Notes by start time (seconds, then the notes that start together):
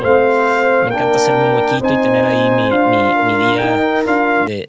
0.00 A3 C4 C5 F5
0.87 A#3 D4 A#4 G5
1.80 C4 D#4 C5 G#5
2.69 D4 F4 F5
3.15 A#4
3.57 D#4 G5
4.06 D4 F4 F5